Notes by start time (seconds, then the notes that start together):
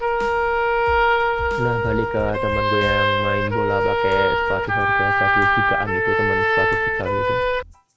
0.00 A#4
2.33 C5
3.50 A#4
4.67 G4
5.86 A4
7.04 B4